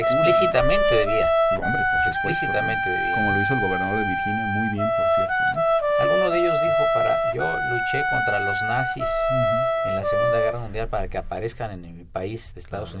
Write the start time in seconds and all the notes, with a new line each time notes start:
0.00 E5
0.53 D5
1.05 E5
1.61 F#5
2.13 G5
4.76 E5
5.28 F#5
5.54 E5
5.80 D5
6.29 E5
7.38 F#5
8.98 E5
10.01 D5